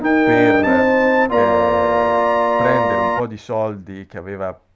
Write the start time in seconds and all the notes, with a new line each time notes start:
0.00 D#4 A#4 G5
0.33 D4
0.63 C4 C5 A5
1.29 A#3 F4 D5 A#5